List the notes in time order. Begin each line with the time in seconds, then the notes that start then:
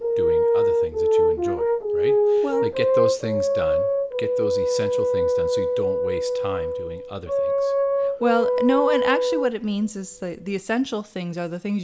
0.00 A#4
0.92 A4
1.37 F4
1.57 A#4
1.81 G#4
2.49 A#4
2.73 C5
3.20 C#5
4.10 B4
7.25 C#5
8.19 B4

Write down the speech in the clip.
doing other things that you enjoy, right? Well- like get those things done, get those essential things done so you don't waste time doing other things. Well, no, and actually what it means is that the essential things are the things